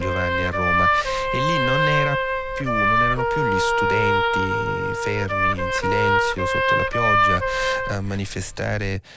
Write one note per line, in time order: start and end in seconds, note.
0.00 0.52 C5
0.52 1.04 D5
1.04 2.63 C5
2.65 3.16 D5
3.16 5.28 A#4
5.28 5.55 D5
5.57 5.81 C5
5.81 6.35 A#4
6.37 6.90 C5
6.92 7.40 D5
7.40 7.93 C5